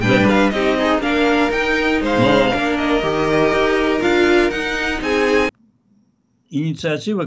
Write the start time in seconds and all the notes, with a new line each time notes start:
0.00 G3 D4 B4 G5
0.28 F5
0.50 C4 D#4 G4 D#5
0.77 D#4 G#4
0.98 A#3 D4 A#4 F5
1.50 D#4 G5
2.01 G#3 C5 F5
2.50 A#3 D4 A#4
2.77 D#5
3.02 D#3 G4
3.52 D#4
4.00 D4 F4 F5
4.50 D#4 F#5
5.01 C4 G#4 G#5